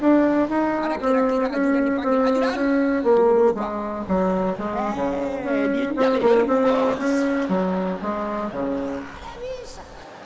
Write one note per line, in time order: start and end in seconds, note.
0.00 0.49 D4
0.49 0.99 D#4
1.01 1.50 C4
1.50 2.01 C#4
2.03 2.53 C4
2.53 3.03 C#4
3.03 3.54 A#3
3.54 4.05 G#3
4.08 4.57 F#3
4.57 4.94 G#3
4.94 5.43 C#3
5.43 5.94 C#4
5.96 6.20 C4
6.20 6.46 A#3
6.46 6.97 C4
6.97 7.48 C#4
7.48 7.99 F#3
8.01 8.51 G#3
8.51 9.02 C#3